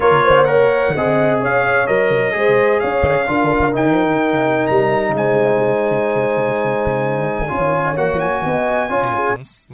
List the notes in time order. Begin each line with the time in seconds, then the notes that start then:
0.00 A#3 F4 A#4 C#5
0.24 C5
0.44 A#4 C#5 F#5
0.95 C4 G#4 D#5
1.40 C#4 C#5 F5
1.87 F#3 A#4 D#5
2.31 G#3 G#4 C5
2.79 C#4 C#5 F5
3.27 D4 F4 A#4
3.72 D#4 G5
4.66 G3 A#5
5.13 G#3 C5 G#5
7.48 C#4 F4 C#5
7.96 A#3 F#4 F#5
8.19 G#5
8.44 B3 D#5
8.89 C#4 F4 C#5
9.14 G#4